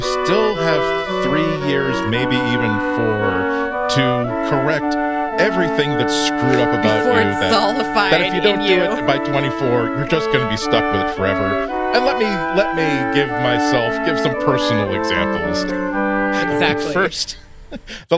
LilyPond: <<
  \new Staff \with { instrumentName = "flute" } { \time 4/4 \tempo 4 = 113 d''4 e''4 d''4 cis''4 | b'2 cis''4 d''4 | e''4 fis''4 e''4 fis''4~ | fis''1~ |
fis''4 e''2. | fis''4 e''4 fis''4 g''4~ | g''4 fis''4 e''4 d''4 | c''4 d''8 c''8 b'4 a'4 | }
  \new Staff \with { instrumentName = "oboe" } { \time 4/4 b'2. ais'4 | fis'1 | a'1~ | a'1~ |
a'2. cis''4 | d''4 cis''4 b'2 | a'2.~ a'8 gis'8 | a'2 g'2 | }
  \new Staff \with { instrumentName = "clarinet" } { \time 4/4 fis'4 g'4 fis'4. e'8 | d'2 cis'4 b4 | e'4 d'4 cis'4 d'4~ | d'1~ |
d'4 e'2 a'4~ | a'4. g'8 fis'4 e'4~ | e'4 d'4 cis'4 d'4 | e'4 d'2. | }
  \new Staff \with { instrumentName = "bassoon" } { \time 4/4 b4 e4 fis4 fis,4 | b,4 b4 ais4 b4 | cis'4 d'4 a4 d4~ | d1 |
d'2 cis'4 a4 | d'4 cis'4 dis'4 e'4 | cis'4 d'4 a4 b4 | a8 g8 fis4 g4 d4 | }
>>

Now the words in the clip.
still have three years, maybe even four, to correct everything that's screwed up about Before you that that if you don't do you. it by 24 you're just going to be stuck with it forever and let me let me give myself give some personal examples Exactly. first the